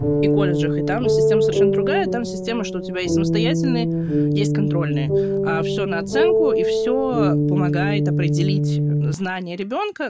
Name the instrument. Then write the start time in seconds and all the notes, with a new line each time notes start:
tuba
0.00 D3
1.02 A3
1.54 G3
2.03 F#3
3.06 E3
4.07 D3
5.08 G3
6.11 A3
7.11 D3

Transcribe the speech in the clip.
и колледжах, и там система совершенно другая. Там система, что у тебя есть самостоятельные, есть контрольные. А все на оценку, и все помогает определить знание ребенка.